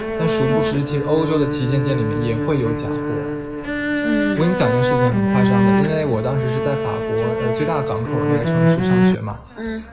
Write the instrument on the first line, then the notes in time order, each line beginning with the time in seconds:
cello
0.00 A3
0.76 D3
3.64 D4
4.39 B3
5.12 G3
5.86 A3
8.06 D3
8.43 E3
8.78 F#3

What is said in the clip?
但殊不知，其实欧洲的旗舰店里面也会有假货。嗯。我跟你讲一件事情，很夸张的，因为我当时是在法国呃最大港口的那个城市上学嘛，嗯。